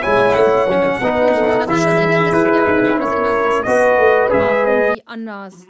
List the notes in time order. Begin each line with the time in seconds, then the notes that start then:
0.00 G#3 E4 C#5 G#5
0.34 A3 F#5
0.66 F#3 C#4
1.01 B3 D#4 B4
1.33 A4
1.67 E3 E4 G#4 E5
2.31 E4 B4
2.66 D#4
2.98 C#4 A#4 C#5
3.63 B3 F#4 B4 D#5
3.98 A3
4.29 G#3 G#4 E5
4.65 D#5